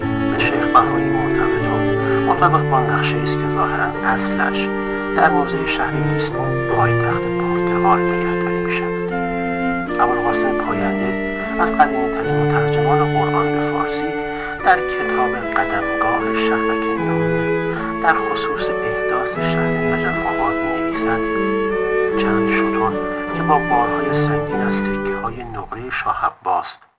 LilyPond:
<<
  \new Staff \with { instrumentName = "trumpet" } { \time 4/4 \tempo 4 = 76 a'1~ | a'4 ais'2. | d''4 c''2~ c''8 f''8~ | f''8 d''4 e''2 fis''8~ |
fis''2~ fis''8 d''4 e''8 | d''8 cis''4 b'4 cis''4 d''8~ | d''8 e''2 cis''4 d''8 | cis''4 d''2 b'4 | }
  \new Staff \with { instrumentName = "viola" } { \time 4/4 e'4. fis'8 g'4 fis'4~ | fis'4 g'2~ g'8 a'8 | ais'4. a'2~ a'8~ | a'8 f'4 ais'4 a'4.~ |
a'2~ a'8 b'4.~ | b'8 a'4 gis'4 a'4.~ | a'8 gis'4 b'4 a'4.~ | a'4. g'8 a'4. g'8 | }
  \new Staff \with { instrumentName = "viola" } { \time 4/4 cis'8 d'8 e'4 d'8 cis'8 d'4~ | d'2. dis'4 | f'2.~ f'8 c'8~ | c'8 d'2 cis'4 d'8~ |
d'2~ d'8 fis'4 e'8~ | e'2.~ e'8 fis'8~ | fis'8 b4 e'2 fis'8 | e'4 d'2. | }
  \new Staff \with { instrumentName = "double bass" } { \time 4/4 a,8 b,8 cis4 a,4 d4~ | d4 g4. f8 dis8 d8 | c8 ais,8 f2.~ | f8 ais8 a8 g4 a4 d8~ |
d4. d'4 b8 a8 gis8~ | gis8 a4 e4 a8 gis8 fis8~ | fis8 e4 gis4 a8 g8 fis8 | g4 fis8 e8 fis8 d8 g4 | }
>>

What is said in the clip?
به شیخ بهایی مرتبط و مطابق با نقشه است که ظاهرا اصلش در موزه شهر لیسبون پایتخت پرتغال نگهداری می شود. ابوالقاسم پاینده از قدیمی ترین مترجمان قرآن به فارسی در کتاب قدمگاه شهرک نون در خصوص احداث شهر نجف آباد می نویسد چند شطور که با بارهای سنگین از سکه های نقره شاه عباس